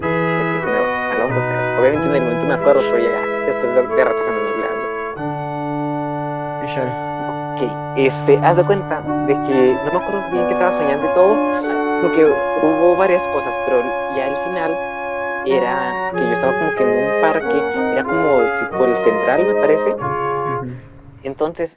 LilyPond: <<
  \new Staff \with { instrumentName = "trumpet" } { \time 4/4 \tempo 4 = 93 e''4 dis''4 b'4 gis''4 | e''2 cis''2 | fis''1~ | fis''2~ fis''8. a''8. gis''8~ |
gis''2 fis''4 gis''4~ | gis''1 | ais''4 gis''4 dis''4 fis''4 | f''4 dis''2 cis''4 | }
  \new Staff \with { instrumentName = "horn" } { \time 4/4 b'2 fis'4 b'4~ | b'2 a'2~ | a'1~ | a'1 |
d''4 cis''4 a'4 cis''4~ | cis''1~ | cis''2 c''4 ais'4 | gis'4 ais'4 c''4 gis'4 | }
  \new Staff \with { instrumentName = "trombone" } { \time 4/4 gis'4 fis'4 dis'4 e'4~ | e'1 | d'1~ | d'2 fis'4 e'4 |
fis'4 f'4 fis'4 f'4~ | f'1 | fis'4 gis'2 cis'8 dis'8 | f'8 gis'8 fis'8 f'8 dis'4 f'4 | }
  \new Staff \with { instrumentName = "tuba" } { \time 4/4 e4 b4 b,4 e4 | gis2 a2 | d1~ | d2 d'4 cis'4 |
b4 cis'8 d'4. cis'4~ | cis'1 | fis4 f8 fis8 gis4 ais8 c'8 | cis'4 fis4 gis4 cis4 | }
>>